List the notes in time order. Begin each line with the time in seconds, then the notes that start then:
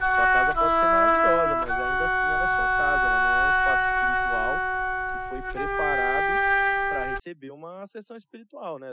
0.00 F#4
0.54 E4
1.67 F#4
5.54 G4